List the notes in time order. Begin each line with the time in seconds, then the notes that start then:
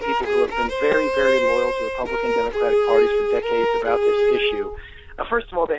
0.00 A#4
0.25 G#4
0.50 A#4
0.68 C5
2.05 A#4
2.53 G#4
3.42 A#4
3.85 G#4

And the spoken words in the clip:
people who have been very very loyal to the Republican Democratic parties for decades about this issue. Uh, first of all, they